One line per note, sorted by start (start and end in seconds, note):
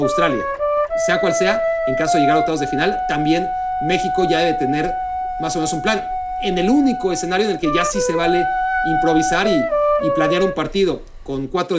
0.00 0.27 D5
0.27 0.57 C#5
0.58 0.87 D5
0.89 2.04 E5
2.04 2.48 F5
2.49 7.63 F#5
7.63 7.92 D5
7.93 8.21 B4
8.21 9.39 F#5
9.42 9.70 E5
9.70 9.99 D5
9.99 10.58 C#5